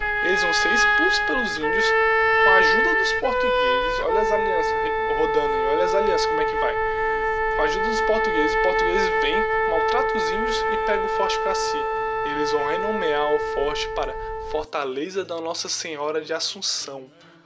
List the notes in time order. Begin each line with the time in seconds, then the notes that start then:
0.00 G#4
1.61 A4
3.22 B4
4.07 A4